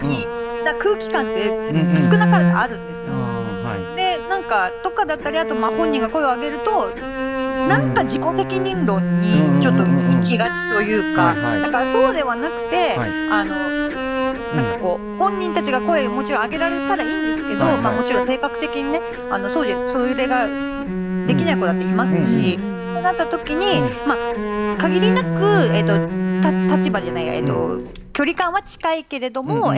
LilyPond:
\new Staff \with { instrumentName = "cello" } { \time 4/4 \tempo 4 = 69 ais4 a4 f4 ais4~ | ais2 a4 ais4 | c'4 c4 f2 | f'8 dis'8 d'8 c'8 ais4 dis'8 d'8 |
c'8 ais8 gis2 cis'8 dis'8 | cis'8 b8 ais4 b4 cis'4 | fis2 ais4 b8 ais8 | gis8 fis8 e4 fis4 b,4 | }